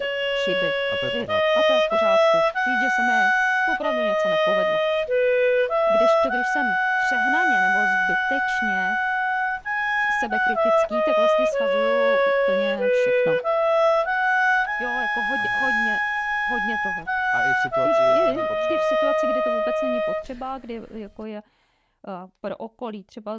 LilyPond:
\new Staff \with { instrumentName = "clarinet" } { \time 4/4 \tempo 4 = 95 cis''2 dis''4 e''4 | fis''2 dis''2 | b'4 e''4 fis''2~ | fis''2.~ fis''16 gis''8.~ |
gis''16 fis''8 e''8 dis''4 cis''4.~ cis''16~ | cis''16 b'4 e''4 fis''4 gis''8.~ | gis''2. fis''4 | e''4 dis''2. | }